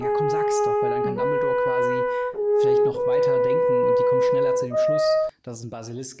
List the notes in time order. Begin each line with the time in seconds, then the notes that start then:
0.00 G#4
1.16 B4
2.34 G#4
2.94 B4
4.71 D#5